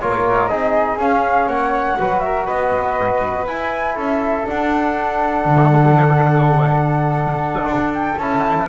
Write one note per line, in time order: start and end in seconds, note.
0.00 0.50 A#3
0.00 0.49 F4
0.00 0.50 A#4
0.00 0.47 C#5
0.47 0.97 C4
0.47 0.99 D#4
0.47 1.47 G#4
0.47 0.97 D#5
0.97 1.46 C#4
0.97 1.99 C#4
0.97 1.48 F5
1.46 1.96 A#3
1.46 1.97 C#5
1.46 2.19 F#5
1.99 2.49 F#3
1.99 3.47 F#4
1.99 2.24 B4
2.19 2.45 A#4
2.19 2.44 E5
2.45 3.48 B3
2.45 3.94 B4
2.45 3.45 D#5
3.47 4.44 E4
3.47 3.96 E4
3.47 3.96 G#5
3.95 4.45 C#4
3.95 8.66 A4
3.95 4.46 E5
4.44 8.16 D4
4.44 5.45 D4
4.44 7.93 F#5
5.45 7.64 D3
7.64 8.14 D4
7.93 8.18 G5
8.18 8.66 C#4
8.18 8.66 E4
8.18 8.66 A5